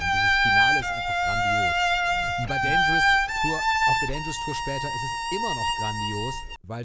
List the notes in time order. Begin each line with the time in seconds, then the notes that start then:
0.00 G5
0.82 F5
2.48 G5
3.28 A5
4.12 A#5